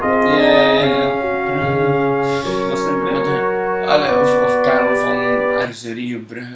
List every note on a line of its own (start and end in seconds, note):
0.00 0.79 C4
0.00 0.41 F4
0.00 1.21 G#4
0.00 0.82 D#5
0.41 0.81 D#4
0.79 1.60 C#4
0.79 3.26 C#4
0.79 2.44 F5
1.21 1.61 F#4
1.62 2.43 C#3
1.62 2.44 G#4
2.45 4.08 F#3
2.45 4.05 A#4
2.45 4.06 C#5
3.26 4.88 F#4
4.05 5.65 B3
4.05 5.65 B4
4.05 5.65 D5
4.88 5.65 G4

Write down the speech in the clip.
Ja, ja, ja. ja. Brugge. Was het een Met brug? de, alle, of, of een kerel van ergens de regio Brugge.